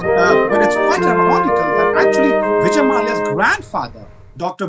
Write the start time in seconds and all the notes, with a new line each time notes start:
0.00 G3 A#3 G4 D#5
0.26 A3 C4
0.47 A#3 D4 F4 D5
0.74 D#4 G4
0.95 F3 F4 A4 C5
1.46 A#3 A#4 D5
1.71 G#3
1.94 G3 D#4 D#5
2.42 G#3 G#4 C5